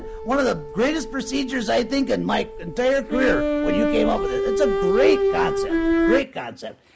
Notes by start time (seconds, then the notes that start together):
0.00 A4
3.10 D4
4.15 G4
5.69 E4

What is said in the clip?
one of the greatest procedures, I think, in my entire career when you came up with it. It's a great concept. Great concept.